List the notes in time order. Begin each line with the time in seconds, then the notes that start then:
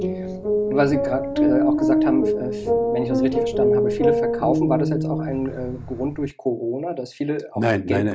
0.00 F#3
0.43 G#3
0.92 C#4
1.35 D4
1.77 D#4
2.20 G#3
2.66 A#3
3.10 C4
3.33 A#3
3.53 G#3
4.00 A#3
4.40 D#3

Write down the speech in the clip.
Weil Sie gerade äh, auch gesagt haben, äh, wenn ich das richtig verstanden habe, viele verkaufen. War das jetzt auch ein äh, Grund durch Corona, dass viele auch nein, Geld nein,